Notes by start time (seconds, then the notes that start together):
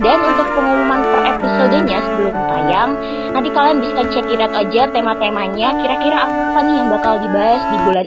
0.00 D4 F4 A4 D5
0.24 C4
0.35 D4
0.47 A#3 A#4
0.72 G4 E5
0.91 A3 A4 D5 F#5
1.38 G3 D4 A#4 E5
1.85 A3 C#4 A4
2.31 D3 D4 F#5
2.79 A3 C#4 E5
5.60 D4 F#5
7.26 G#5
7.49 C#4 E4 A5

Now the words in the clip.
Dan untuk pengumuman per episodenya sebelum tayang, nanti kalian bisa cek it aja tema-temanya kira-kira apa nih yang bakal dibahas di bulan